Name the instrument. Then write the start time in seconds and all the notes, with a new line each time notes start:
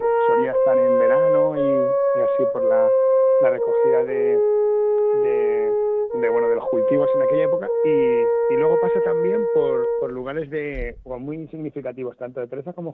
horn
0.00 A#4
0.51 C5
1.53 C#5
2.55 C5
3.57 A#4
4.07 G#4
6.09 A#4
6.64 C5
7.64 A#4